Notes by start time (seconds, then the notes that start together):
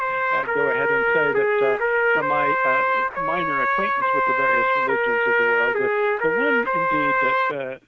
0.00 C5
0.47 A#4
1.34 G#4
1.79 A#4
2.21 C5
3.14 C#5
4.01 C5
4.88 A#4
5.74 G#4
6.20 A#4
6.65 C5